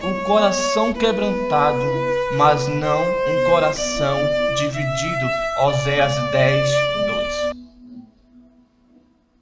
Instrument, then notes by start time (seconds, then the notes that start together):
violin
0.00 C#5
0.95 B4
2.81 C5
3.76 D5
4.73 E5
5.66 D5